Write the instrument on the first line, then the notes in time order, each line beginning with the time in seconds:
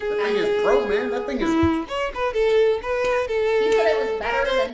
violin
0.00 G#4
1.39 E4
1.88 C#5
2.14 B4
2.33 A4
2.82 B4
3.27 A4
4.22 A#4
4.44 C5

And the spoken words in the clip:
That thing And- is pro, man. That thing is. He said it was better than